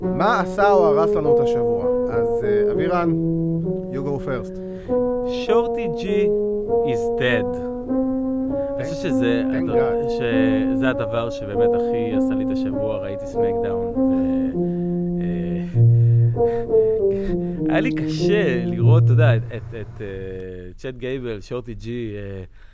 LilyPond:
\new Staff \with { instrumentName = "tuba" } { \time 4/4 \tempo 4 = 99 fis4 gis4 ais4 b8 ais8 | gis8 fis8 e4 fis2 | b4 ais4 gis4 ais4 | b4 c'4 cis'4 c'4 |
ais4 c'4 cis'4 ais4 | c'4 cis'4 ais4 c'4 | f2 ais,4 ais8 a8 | g8 f8 dis4 f4 ais,4 | }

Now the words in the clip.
מה עשה או הרס לנו את השבוע? אז uh, אבירן, you go first. שורטי ג'י is dead. אני חושב שזה הד-. שזה הדבר שבאמת הכי עשה לי את השבוע, ראיתי סמקדאון, ו... אה, היה לי קשה לראות, אתה יודע, את- את- את אה, צ'אט גייבל, שורטי ג'י, אה,